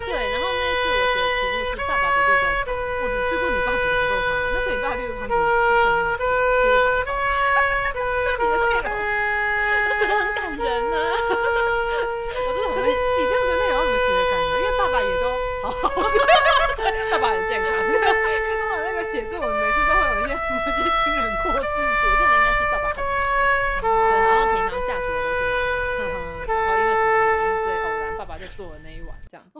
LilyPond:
\new Staff \with { instrumentName = "oboe" } { \time 4/4 \tempo 4 = 68 b'2 cis''4 b'4~ | b'2 ais'4 b'4 | cis''4 b'8 ais'8 gis'2 | ais'2 b'2~ |
b'2 cis''4 a'4~ | a'2 d''4 e''4~ | e''8 d''4. cis''4 a'4 | b'2 a'2 | }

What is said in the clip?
对，然后那一次我写的题目是爸爸的绿豆汤。我只吃过你爸煮的红豆汤啊，那所以你爸的绿豆汤煮的是真的很好吃哦。其实还好。那你的内容，我都写得很感人呢、啊。我真的很，可是你这样的内容要怎么写的感人？因为爸爸也都好好的，对，爸爸很健康。对，因为通常那个写作文每次都会有一些某些亲人过世。我用的应该是爸爸很忙哦，对，然后平常下厨的都是妈妈这样子，呵呵然后因为什么原因，所以偶然爸爸就做了那一碗这样子。